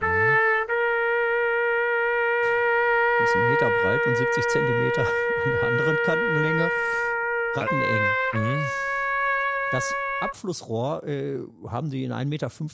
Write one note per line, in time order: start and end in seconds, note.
0.01 0.68 A4
0.68 7.66 A#4
7.66 8.32 C5
8.33 10.33 C#5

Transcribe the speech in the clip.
Mhm diesen Meter breit und 70 Zentimeter an der anderen Kantenlänge, ratteneng. Mhm. Das Abflussrohr äh, haben die in 1,50 Meter